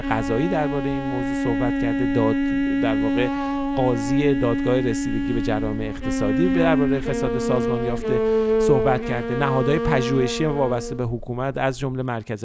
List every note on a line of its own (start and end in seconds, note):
0.00 6.00 C#4
6.01 7.01 C4
7.05 8.03 A#3
8.03 9.01 A3
9.01 11.01 A#3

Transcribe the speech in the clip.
قضایی درباره این موضوع صحبت کرده داد در واقع قاضی دادگاه رسیدگی به جرائم اقتصادی درباره فساد سازمان یافته صحبت کرده. نهادهای پژوهشی وابسته به حکومت از جمله مرکز